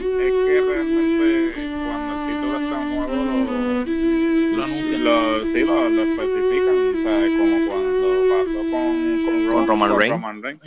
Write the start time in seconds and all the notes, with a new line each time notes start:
0.00 F#4
0.74 E4
1.55 D4
3.08 C4
3.47 B3
3.86 E4
4.60 D#4
5.42 E4
6.19 F#4
6.93 E4
7.70 F#4
8.45 E4